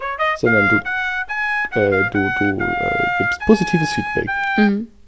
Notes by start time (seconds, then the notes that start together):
0.00 C#5
0.18 D#5
0.45 F5
0.84 F#5
1.27 G#5
1.71 F#5
1.91 F5
2.13 F#5
2.58 F5
3.39 G#5
4.26 G5